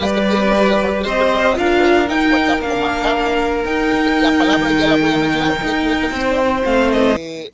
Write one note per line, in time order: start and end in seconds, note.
0.00 1.04 G3
0.00 1.52 G4
0.00 1.03 B4
0.00 1.06 D5
1.03 1.57 C4
1.03 1.55 C5
1.03 1.57 D#5
1.55 2.09 D4
1.55 2.06 F4
1.55 6.15 A#4
1.55 2.09 F5
2.06 2.59 D#4
2.06 2.61 D#4
2.06 2.61 G5
2.61 3.64 A#3
2.61 3.65 D4
2.61 3.64 F5
3.64 4.56 D#4
3.64 6.64 D#4
3.64 6.64 G5
4.56 5.60 D#3
5.62 6.11 D#4
6.11 6.63 C4
6.11 7.17 C5
6.64 7.17 A3
6.64 7.16 C4
6.64 6.90 F5
6.91 7.17 D#5